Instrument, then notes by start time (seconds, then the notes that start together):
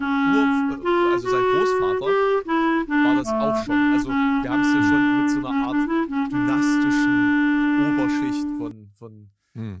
clarinet
0.00 C#4
0.82 F4
1.21 F#4
2.02 G4
2.45 E4
2.86 D4
3.23 A3
3.66 D4
4.04 C#4
4.48 D4
5.46 C#4
5.68 D4
5.86 E4
6.07 C#4
6.29 D4